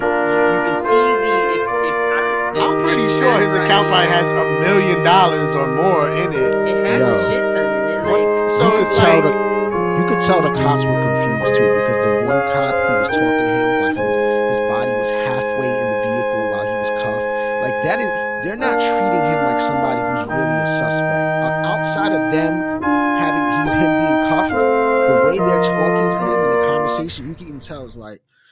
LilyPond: <<
  \new Staff \with { instrumentName = "trumpet" } { \time 4/4 \tempo 4 = 71 ais'4 c''4 d''4 dis''4~ | dis''2.~ dis''8 ais'8~ | ais'4. c''2 cis''8~ | cis''8 dis''2 f''4 g''8~ |
g''8 gis''2.~ gis''8~ | gis''2 f''2 | g''2. gis''4 | g''4 f''4 dis''4 d''4 | }
  \new Staff \with { instrumentName = "horn" } { \time 4/4 f'2 ais'2~ | ais'1~ | ais'4. gis'2~ gis'8~ | gis'4 ais'8 c''4 cis''8 c''8 ais'8~ |
ais'8 c''2.~ c''8~ | c''2 ais'2~ | ais'1~ | ais'4 c''4 ais'8 a'8 ais'4 | }
  \new Staff \with { instrumentName = "trombone" } { \time 4/4 d'4 f'2 g'4~ | g'2.~ g'8 dis'8~ | dis'2.~ dis'8 f'8~ | f'8 dis'4 gis'2 dis'8~ |
dis'1~ | dis'2 d'2 | dis'2. f'4 | dis'4 c'4 f'2 | }
  \new Staff \with { instrumentName = "tuba" } { \time 4/4 ais4 a4 ais4 dis4~ | dis2.~ dis8 g8~ | g4. gis4 g4 f8~ | f8 c4 gis4 cis'4 dis'8~ |
dis'8 gis2.~ gis8~ | gis2 ais2 | dis2 dis'4 d'4 | dis'4 a4 f4 ais4 | }
>>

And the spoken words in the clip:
You you can see the if if I don't. does- I'm pretty sure his account ID? probably has a million dollars or more in it. It has Yo. a shit ton in it. What- Like so you could it's tell like, the you could tell the cops were confused too because the one cop who was talking to him while he was his body was halfway in the vehicle while he was cuffed like that is they're not treating him like somebody who's really a suspect uh, outside of them having he's him being cuffed the way they're talking to him in the conversation you can even tell is like